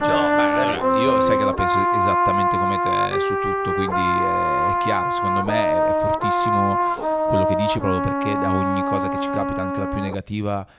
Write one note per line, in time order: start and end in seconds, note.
0.00 0.77 D4
0.80 1.57 C4
1.57 3.11 F4
3.11 3.89 G4
3.90 5.46 F4
5.48 6.20 D#4
6.20 6.98 F4
7.01 7.78 D#4
7.78 10.12 C#4